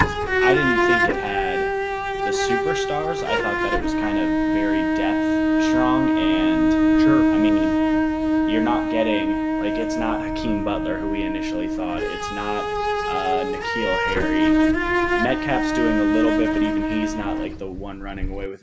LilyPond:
\new Staff \with { instrumentName = "cello" } { \time 4/4 \tempo 4 = 110 gis'8 fis'8 f'4 g'2~ | g'2 ais'16 f'8. dis'4~ | dis'1~ | dis'1~ |
dis'1~ | dis'2 gis'2~ | gis'4 ais'4 dis'4 f'4 | dis'1 | }